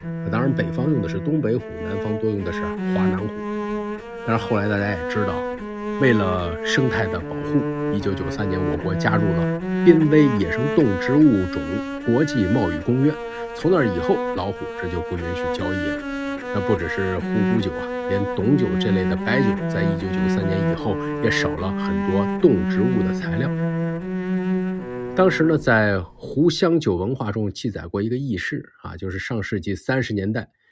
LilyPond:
\new Staff \with { instrumentName = "cello" } { \time 4/4 \tempo 4 = 75 e2 a4 gis8 fis8 | gis4 ais4 b4 gis4 | a4 d4 cis8 d8 e4 | fis8 gis8 a8 b8 cis'4 d'4 |
ais4 b4 ais4 b8 d'8 | cis'8 b8 ais8 fis8 b4 fis4 | g8 e8 fis8 e8 d4 g4 | fis4 e4 fis4 b,4 | }